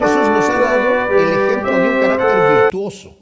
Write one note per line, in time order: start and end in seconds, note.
0.00 0.54 D4
0.00 1.09 F#4
0.00 0.54 A4
0.00 1.63 D5
0.56 1.08 B3
0.56 1.65 B4
1.08 1.63 G3
1.08 2.18 G4
1.63 2.19 C4
1.63 2.70 C5
1.63 2.18 E5
2.18 2.70 A3
2.18 2.70 A4
2.18 2.70 F#5